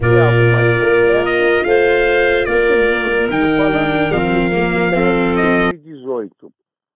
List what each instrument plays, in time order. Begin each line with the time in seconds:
0.00 tuba A#2, viola F4, clarinet A#4, trumpet D5
0.80 tuba A#3
1.25 trumpet D#5
1.64 tuba A3, clarinet C5, trumpet F5
2.45 tuba A#3, clarinet A#4, trumpet D5
3.29 tuba D#3, viola D#4, trumpet G5
3.71 viola D4
4.11 tuba F3, viola C4, trumpet F5
4.51 viola A#3
4.93 viola C4, clarinet A4
5.36 trumpet D#5